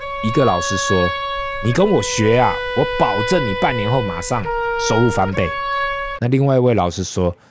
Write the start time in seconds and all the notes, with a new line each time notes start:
0.00 C#5
1.78 B4
4.44 A#4
5.33 C#5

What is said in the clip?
一个老师说：“你跟我学啊，我保证你半年后马上收入翻倍。”那另外一位老师说